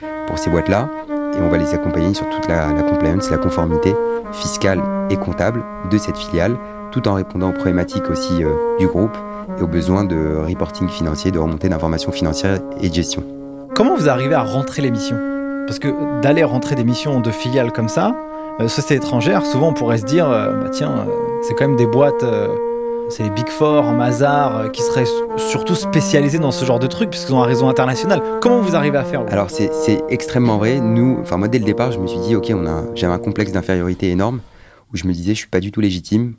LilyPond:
\new Staff \with { instrumentName = "bassoon" } { \time 4/4 \tempo 4 = 57 dis'4 d'4 dis'8 d'8 c'8 ais8 | gis8 g8 gis2 cis'8 c'8 | ais8 gis8 fis4 gis4 cis4~ | cis4 c'4 cis'4 d'4 |
dis'2 d'4 c'4 | ais2 dis'8 d'8 c'8 ais8 | a8 g8 f4 ais8 a8 g8 f8 | dis4 f4 ais,2 | }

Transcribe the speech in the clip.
pour ces boîtes-là. Et on va les accompagner sur toute la, la compliance, la conformité fiscale et comptable de cette filiale, tout en répondant aux problématiques aussi euh, du groupe et aux besoins de reporting financier, de remontée d'informations financières et de gestion. Comment vous arrivez à rentrer les missions Parce que d'aller rentrer des missions de filiales comme ça, euh, sociétés étrangères, souvent on pourrait se dire, euh, bah tiens, euh, c'est quand même des boîtes, c'est les Big Four, en Mazar, qui seraient surtout spécialisées dans ce genre de trucs, puisqu'ils ont un réseau international. Comment vous arrivez à faire Alors c'est extrêmement vrai. Nous, enfin moi dès le départ, je me suis dit, ok, on a, j'avais un complexe d'infériorité énorme, où je me disais, je suis pas du tout légitime.